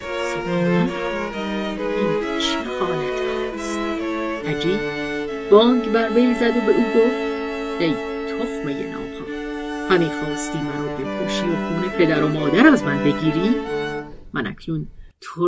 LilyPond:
<<
  \new Staff \with { instrumentName = "violin" } { \time 4/4 \tempo 4 = 136 cis''4 c''4 cis''4 dis''4 | b'4 e''4 dis''2 | e''4 cis''4 fis''2 | e''1~ |
e''1~ | e''4 fis''2.~ | fis''4 d''4 e''2 | d''4 e''2 fis''4 | }
  \new Staff \with { instrumentName = "violin" } { \time 4/4 ais'4. a'8 ais'2 | gis'4. ais'8 b'2~ | b'4 a'2.~ | a'1~ |
a'1~ | a'1~ | a'4 b'2 a'8 g'8 | fis'4 b'4 a'2 | }
  \new Staff \with { instrumentName = "viola" } { \time 4/4 f'2. dis'4~ | dis'4 e'4 fis'2 | e'2 d'2 | cis'1~ |
cis'1~ | cis'4 d'2.~ | d'2. cis'4 | d'2 cis'4 a4 | }
  \new Staff \with { instrumentName = "cello" } { \time 4/4 ais4 f4 ais8 gis8 g4 | gis4 cis'4 b4 a4 | gis4 a4 d2 | a1~ |
a1~ | a4 d'2. | d4 g2 a4 | b8 a8 g4 a4 d4 | }
>>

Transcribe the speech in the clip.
سبحان الله این چه حالت است؟ عجیب بانگ بر وی زد و به او گفت ای تخمه ناپاک. همی خواستی مرا بکشی و خون پدر و مادر از من بگیری؟ من اکنون تو